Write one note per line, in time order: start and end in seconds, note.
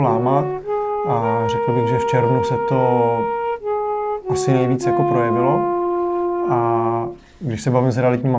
0.00 0.60 F#4
0.62 1.19 G#4
1.19 3.59 A#4
3.59 4.19 G#4
4.21 4.77 F#4
4.77 7.17 F4